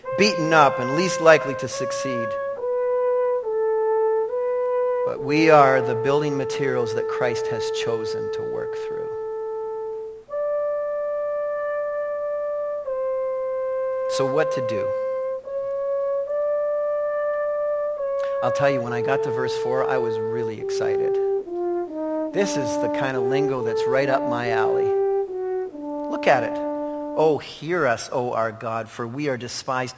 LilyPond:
\new Staff \with { instrumentName = "horn" } { \time 4/4 \tempo 4 = 70 c''2 cis''4 b'4 | a'4 b'4 a'2~ | a'1 | d''2. c''4~ |
c''2 cis''4 d''4~ | d''4 cis''4 a'2 | g'4 f'8 dis'8 d'4 g'8 a'8 | d'8 g'4 fis'8 d'2 | }